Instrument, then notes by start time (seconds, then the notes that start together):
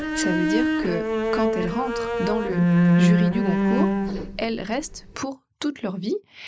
cello
0.00 D#4
0.86 A3
1.68 A#3
2.51 F3
3.31 G3